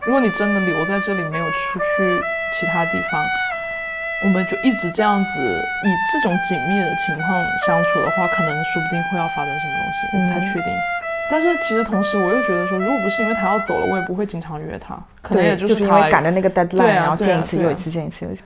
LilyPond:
\new Staff \with { instrumentName = "trumpet" } { \time 4/4 \tempo 4 = 136 d''2. cis''4 | d''4 e''2 fis''4 | e''2.~ e''16 fis''8.~ | fis''4~ fis''16 a''4 g''4.~ g''16~ |
g''16 fis''4 d''4 e''4 fis''8.~ | fis''16 g''2.~ g''8. | f''4 e''2 d''4~ | d''4 e''2 fis''4 | }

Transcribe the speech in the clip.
如果你真的留在这里，没有出去其他地方。我们就一直这样子以这种紧密的情况相处的话，可能说不定会要发生什么东西，我不太确定。但是其实同时我又觉得说，如果不是因为他要走了，我也不会经常约他，可能也就是因为赶着那个 deadline，然后见一次又一次，见一次又一次。